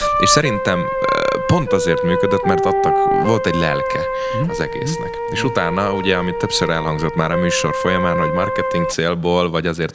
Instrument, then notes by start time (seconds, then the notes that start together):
flute
0.00 D5
0.43 C5
1.65 B4
2.43 G4
3.24 C5
4.47 A#4
7.30 C5